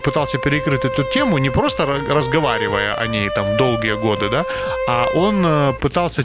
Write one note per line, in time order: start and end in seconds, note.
0.00 1.91 C5
1.91 2.88 A#4
2.89 3.85 D5
3.85 5.79 C5